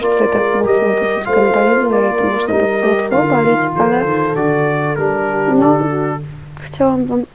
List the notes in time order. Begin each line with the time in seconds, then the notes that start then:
0.00 A#3 F4 A#4 D5
0.32 G#3
0.63 G3 G4 D#5
1.25 A3 F4 C5 F5
1.88 A#3 A#4 D5
2.47 G3 D#4 D#5
2.81 G4
3.10 D3 F4 F5
3.43 D#3
3.74 F3 A4 C5
4.03 D#3
4.35 D3 F#4 D5
4.95 G3 D4 A#4
5.29 G4
5.60 D3 A4
5.89 F#4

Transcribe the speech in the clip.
że tutaj tak mocno dosyć generalizuję i to można bardzo łatwo obalić, ale no chciałam wam,